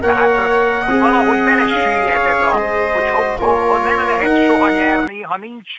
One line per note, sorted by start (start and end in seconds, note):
0.00 0.87 A#3
0.00 0.85 A#4
0.00 0.82 C#5
0.00 1.69 F#5
0.82 1.72 C4
0.82 2.08 D#5
0.89 3.00 G#4
1.69 2.52 C#4
1.69 2.52 F5
2.13 2.55 C#5
2.52 3.37 G#3
2.52 3.38 C5
2.52 3.37 D#5
3.00 3.39 F#4
3.38 4.22 A#3
3.38 4.20 F4
3.38 5.07 A#4
3.38 4.24 C#5
4.20 5.05 D#4
4.20 5.06 D#4
4.20 5.08 F#5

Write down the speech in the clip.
Tehát, hogy valahogy belesüllyed ez a, hogy ha, ha, ha nem lehet soha nyerni, ha nincs